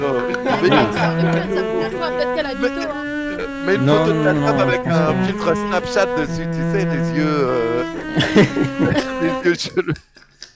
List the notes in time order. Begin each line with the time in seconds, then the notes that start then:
0.00 B3
0.49 G#3
0.96 E3
1.45 A3
1.92 B3
2.41 C#4
2.91 D4
3.42 C#4
3.88 B3
4.09 A3
4.38 B3
4.85 E3
5.08 F#3
5.31 G#3
5.79 B3
6.27 E3
7.47 E4
8.01 D#4
8.47 C#4
8.95 C4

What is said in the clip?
Oh, Mais mais, ça aurait pu Ah, sa non. première fois, peut-être qu'elle a Mais- mytho, hein. euh, mets une Non, photo non, de ta non, femme non, avec un pas. filtre Snapchat dessus, tu sais, les yeux. euh, les yeux chelous.